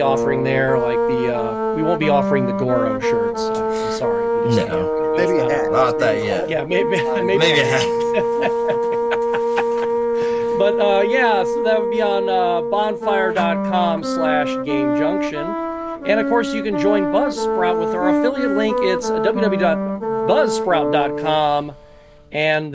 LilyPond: \new Staff \with { instrumentName = "bassoon" } { \time 4/4 \tempo 4 = 90 ais,4 ais4 a4 g4 | c'8 ais8 a4 ais4 dis4~ | dis2 ais2~ | ais1~ |
ais2.~ ais8 a8 | g4 c'4 d'4 e'4 | cis'4 d'4 a4 d'8 cis'8 | b8 a8 g4 a4 d4 | }